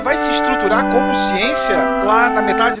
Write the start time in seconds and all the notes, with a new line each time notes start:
0.00 D4 A4 F#5
0.70 G3 B4 G5
1.39 C4 G4 E5
1.73 B3
2.07 A3 A4 F#5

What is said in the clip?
vai se estruturar como ciência lá na metade